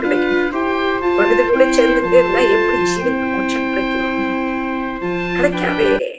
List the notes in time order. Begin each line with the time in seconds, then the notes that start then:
0.00 D4 F4 B4 F5
0.51 E4 G4 C5 G5
1.01 F4 A5
1.52 C4 E4 G5
2.02 F3 F4 A5
2.28 G3
2.49 A3
2.77 F3
2.99 C4 E4 G5
5.01 F3 F4 A5
5.51 D4 B4 G5
5.79 G3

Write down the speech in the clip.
கிடைக்கும். பிரகிருதி கூட சேர்ந்துட்டே இருந்தா எப்படி ஜீவனுக்கு மோட்சம் கிடைக்கும்? கிடைக்காதே